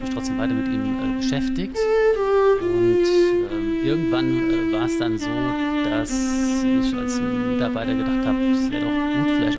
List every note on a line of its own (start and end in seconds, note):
0.00 1.72 C4
1.74 2.15 A4
2.15 2.58 G4
2.60 3.47 F4
3.50 5.20 E4
5.20 6.07 D4
6.09 6.92 C4
6.92 7.79 B3
7.83 8.70 C4
8.71 9.57 D4